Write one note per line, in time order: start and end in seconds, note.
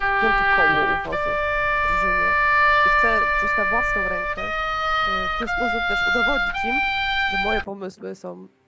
0.00 1.07 G4
1.12 4.36 D5
4.36 5.45 D#5
5.46 6.53 F5
6.53 7.62 G5